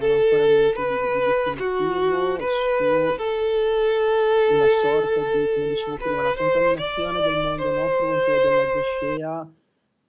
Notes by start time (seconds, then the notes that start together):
0.00 A4
0.76 B4
1.59 F#4
2.39 B4
3.18 A4
6.00 B4
6.36 C5
6.77 D5
7.58 C5